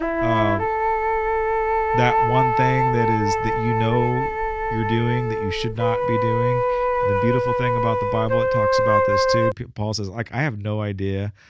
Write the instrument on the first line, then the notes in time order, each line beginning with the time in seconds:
flute
0.00 E4
0.58 A4
5.78 B4
8.28 C5